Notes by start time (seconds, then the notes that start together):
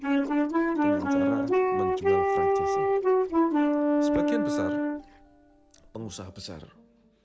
0.00 C#4
0.27 D4
0.51 E4
0.76 D4
1.03 C#4
1.49 F#4
2.01 G4
3.01 F#4
3.29 E4
3.51 D4